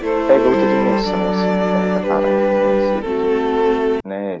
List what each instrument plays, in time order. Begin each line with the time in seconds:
0.00 cello A3, viola E4, saxophone A4, violin C5
0.53 cello G3
1.04 cello F#3, viola D4, violin D5
2.02 cello G3, saxophone G4, violin B4
3.01 cello A3, viola C4, saxophone F#4, violin A4